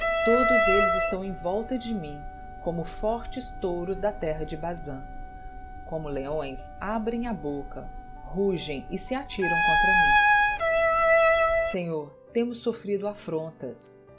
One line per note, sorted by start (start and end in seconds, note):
0.00 1.15 E5
1.15 9.39 F#5
9.41 10.58 G#5
10.59 11.74 E5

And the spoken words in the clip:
todos eles estão em volta de mim, como fortes touros da terra de Bazã. Como leões abrem a boca, rugem e se atiram contra mim. Senhor, temos sofrido afrontas.